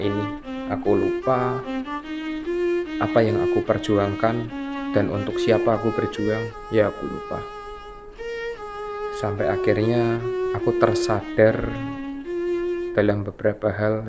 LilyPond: \new Staff \with { instrumentName = "viola" } { \time 4/4 \tempo 4 = 147 d'4 c'4 f'4 g'4 | c'8 d'8 dis'4 f'4 dis'4 | f'4 dis'2 cis'4~ | cis'8 c'8 f'4 gis'4 ais'4 |
gis'1 | ais'4 gis'2 fis'4 | f'4 fis'4 f'4. dis'8 | cis'2 f'2 | }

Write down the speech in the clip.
ini aku lupa apa yang aku perjuangkan dan untuk siapa aku berjuang ya aku lupa sampai akhirnya aku tersadar dalam beberapa hal